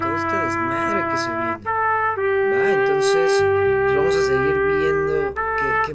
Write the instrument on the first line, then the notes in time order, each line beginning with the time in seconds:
trumpet
0.00 E4
1.65 A4
2.16 G4
5.35 A4